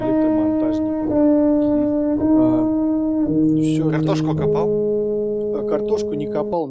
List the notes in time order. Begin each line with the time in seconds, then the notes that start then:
0.00 D#4
1.09 D4
2.20 D#4
3.27 D#3
4.37 G#3